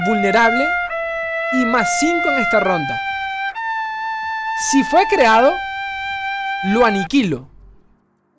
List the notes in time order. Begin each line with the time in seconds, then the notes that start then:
0.00 F5
0.89 E5
1.76 F5
2.64 G5
3.55 A5
5.29 G5